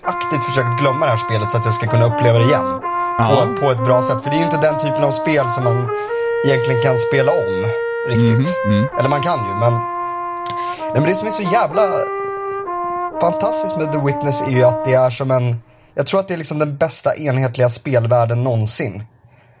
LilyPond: \new Staff \with { instrumentName = "trombone" } { \time 4/4 \tempo 4 = 128 f'1 | dis'8 d'8 c'4 f'4 g'4 | c'4 d'4 dis'4. f'8 | g'8 gis'8 ais'2.~ |
ais'2 c''4 f'4~ | f'2. dis'4~ | dis'8 f'8 g'2 f'4 | dis'2 d'4 dis'4 | }